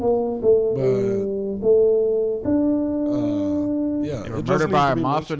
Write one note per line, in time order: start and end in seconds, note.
0.00 0.41 A#3
0.42 0.79 A3
0.79 1.60 G3
1.61 2.43 A3
2.44 4.07 D4